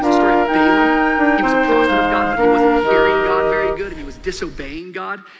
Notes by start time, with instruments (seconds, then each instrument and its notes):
0.00 bassoon D4, clarinet F4, oboe A#4, flute F5
0.46 clarinet D#4, bassoon D#4, flute G5
1.17 bassoon D4
1.42 bassoon C4, oboe C5
1.66 bassoon A#3
1.87 bassoon G#3, flute F5
2.36 bassoon A#3, clarinet D4, oboe A#4
2.82 bassoon D#3, clarinet G4, flute D#5